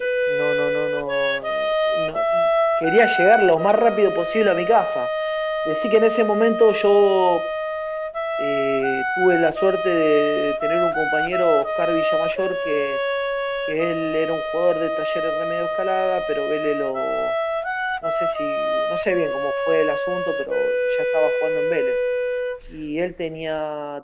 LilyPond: \new Staff \with { instrumentName = "clarinet" } { \time 4/4 \tempo 4 = 85 b'4. cis''8 dis''4 e''4 | fis''4 dis''2.~ | dis''2.~ dis''8 e''8~ | e''8 fis''4 dis''4. e''8 fis''8 |
e''8 dis''4 cis''2 dis''8~ | dis''1 | e''4 fis''8 e''8 dis''4 cis''4~ | cis''4 b'2. | }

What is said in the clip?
no, no, no, no, no. Quería llegar lo más rápido posible a mi casa. Decí que en ese momento yo eh, tuve la suerte de, de tener un compañero, Oscar Villamayor, que, que él era un jugador de Talleres Remedio Escalada, pero Vélez lo, no sé si, no sé bien cómo fue el asunto, pero ya estaba jugando en Vélez. Y él tenía,